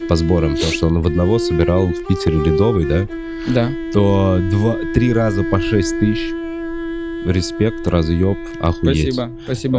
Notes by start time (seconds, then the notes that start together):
0.00 E4
1.04 F4
2.04 G4
2.80 F4
3.09 E4